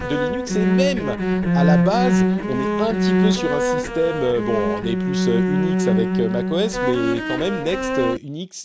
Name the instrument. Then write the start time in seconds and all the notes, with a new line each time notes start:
cello
0.00 B3
0.49 F#3
0.98 G#3
1.18 F#3
1.45 F3
1.90 F#3
2.41 G#3
2.90 F#3
3.35 B3
3.86 A#3
4.35 G#3
4.82 F#3
6.72 B3
6.93 C#4
7.17 D#4
7.41 A#3
7.71 C4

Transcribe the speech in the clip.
de Linux et même à la base, on est un petit peu sur un système, euh, bon, on est plus euh, Unix avec euh, macOS, mais quand même, Next, Unix,